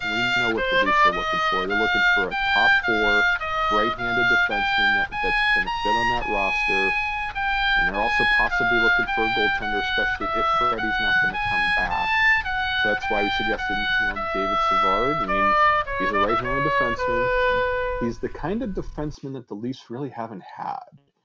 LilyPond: \new Staff \with { instrumentName = "oboe" } { \time 4/4 \tempo 4 = 106 f''4 c''8 d''8 dis''4 f''4 | g''4 f''4 dis''4 f''4 | g''4 gis''4 ais''4 gis''4~ | gis''4 g''4 gis''4 f''4 |
g''4 fis''4 e''4 fis''4 | gis''4 a''4 fis''4 g''4 | fis''4 e''2 d''4 | cis''8 d''16 e''16 cis''4 b'2 | }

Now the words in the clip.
We know what the Leafs are looking for. They're looking for a top four right-handed defenseman that, that's going to fit on that roster. And they're also possibly looking for a goaltender, especially if Freddie's not going to come back. So that's why we suggested, you know, David Savard. I mean, he's a right-handed defenseman. Mm-hmm. He's the kind of defenseman that the Leafs really haven't had.